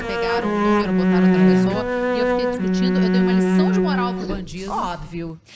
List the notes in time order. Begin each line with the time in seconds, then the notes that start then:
0.00 A#3
0.42 G#3
0.85 F#3
1.73 B3
2.58 F#3